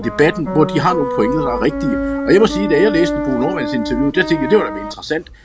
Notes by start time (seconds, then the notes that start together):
0.00 G#3
0.44 F#3
0.86 B3
1.66 C#4
2.47 D4
4.13 D#4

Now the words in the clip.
debatten, hvor de har nogle pointer, der er rigtige. Og jeg må sige, da jeg læste på Nordmands interview, der tænkte jeg, det var da interessant.